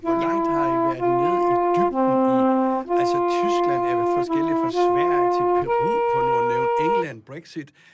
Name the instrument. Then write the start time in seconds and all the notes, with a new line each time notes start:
saxophone
0.00 E4
0.96 F4
1.90 C4
2.84 F4
4.25 E4
4.71 F4
5.65 A#4